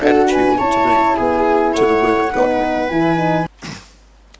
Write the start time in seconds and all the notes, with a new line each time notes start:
0.00 D4 F#4 A4 F#5
0.27 B4 G#5
0.57 C#4 E4 C#5 A5
1.16 B3 G#4 G#5
1.73 A3 C#5 F#5
2.32 B3 D#4 B4
2.88 E3 E4 G#5
3.16 D#4